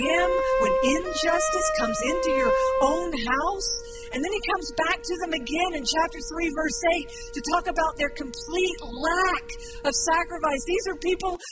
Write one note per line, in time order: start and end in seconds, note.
0.00 1.03 C5
1.04 2.06 D#5
2.06 3.10 C5
3.10 11.36 A#4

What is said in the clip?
am when injustice comes into your own house. And then he comes back to them again in chapter 3, verse 8, to talk about their complete lack of sacrifice. These are people